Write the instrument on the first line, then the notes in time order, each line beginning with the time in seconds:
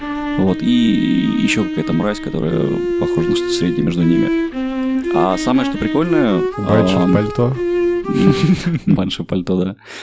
viola
0.00 D4
0.46 D#4
2.46 F4
4.00 E4
4.52 C4
5.03 F4
5.30 D#4
5.53 C#4
5.74 D#4
6.03 F4
6.27 F#4
6.52 G#4
7.55 F4
8.04 G4